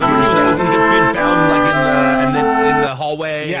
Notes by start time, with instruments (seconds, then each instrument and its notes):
0.00 bassoon A2, clarinet C4, oboe E4, flute A4
0.30 clarinet D4, flute B4
0.56 bassoon A3, clarinet E4, oboe A4, flute C5
1.14 bassoon B3, clarinet D4, oboe G4, flute D5
1.72 clarinet C4, bassoon C4, flute E5
2.31 bassoon A3, oboe A4, flute F#5